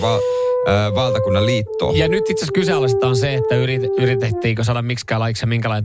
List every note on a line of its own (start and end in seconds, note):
0.00 0.82 B4
0.83 1.65 C5
1.66 2.46 A4
2.46 3.27 G4
3.27 3.68 A4
3.68 4.29 G4
4.29 4.50 F4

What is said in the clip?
val, ö, valtakunnan liittoon. Ja nyt itse asiassa kyseenalaistetaan se, että yrit, yritettiinkö saada miksikään lajiksi ja minkälainen